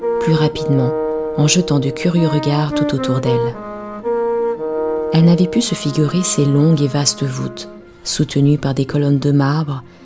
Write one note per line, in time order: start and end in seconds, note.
0.00 0.52 A#3
0.52 2.14 D#3
2.14 2.68 D#4
2.68 2.95 D4
2.96 3.23 C4
3.23 3.50 A#3
3.53 4.02 G#3
4.02 4.56 A#3
4.56 5.64 D#3
5.66 7.82 G#3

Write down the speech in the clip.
plus rapidement, en jetant de curieux regards tout autour d'elle. Elle n'avait pu se figurer ces longues et vastes voûtes, soutenues par des colonnes de marbre